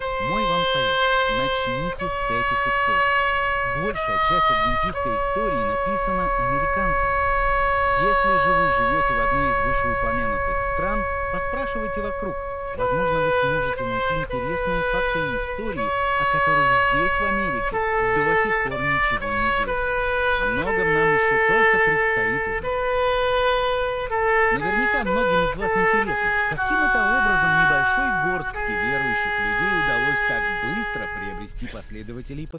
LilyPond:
\new Staff \with { instrumentName = "oboe" } { \time 4/4 \tempo 4 = 61 c''2 cis''2 | dis''4 cis''2.~ | cis''1~ | cis''4 b'4 c''8 b'4. |
cis''2 a'4 d''8 cis''8 | b'4 a'2 b'4~ | b'8 a'8 gis'8 b'8 a'8 gis'8 fis'4~ | fis'4 gis'2. | }